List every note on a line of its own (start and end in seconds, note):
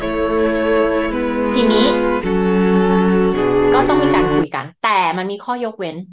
0.00 1.09 A3
0.00 1.11 A3
0.00 1.66 E4
0.00 1.11 C#5
1.09 2.20 G#3
1.09 2.22 B3
1.09 2.22 B4
1.66 2.21 F4
2.23 3.33 F#3
2.23 3.34 C#4
2.23 4.44 F#4
2.23 3.34 A4
3.33 3.88 B2
3.33 4.44 D4
3.33 3.87 G#4
3.87 4.16 C#3
3.87 4.43 F#4
4.16 4.43 D3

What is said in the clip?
ทีนี้ก็ต้องมีการคุยกัน แต่มันมีข้อยกเว้น